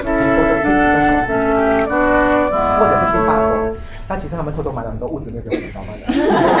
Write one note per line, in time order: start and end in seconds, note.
0.00 0.62 C#4
0.00 0.61 E4
0.00 1.56 A4
0.00 0.64 E5
0.61 1.23 D4
0.61 1.24 D4
0.61 1.26 F#5
1.26 1.88 A3
1.26 1.88 C#4
1.26 1.85 E5
1.56 1.86 G4
1.85 2.50 B3
1.85 2.49 D4
1.85 2.50 F#4
1.85 3.09 D5
2.50 3.11 G#3
2.50 3.11 B3
2.50 3.74 E4
3.11 3.73 A3
3.11 3.73 C#5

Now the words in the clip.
很多都配置在海王星十二宫，或者是第八宫。但其实他们偷偷买了很多物资没有给我知道嘛